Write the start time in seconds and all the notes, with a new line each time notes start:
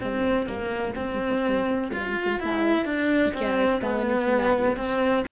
0.00 C4
0.46 A#3
0.95 C4
1.92 F4
2.39 E4
2.85 D4
3.34 C4
3.81 B3
4.76 C4